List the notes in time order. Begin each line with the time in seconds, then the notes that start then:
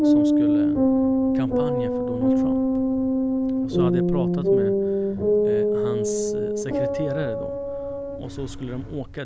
0.00 D4
0.75 C4
1.51 B3
2.20 C4
3.73 F3
4.43 G3
5.20 G#3
6.70 C#4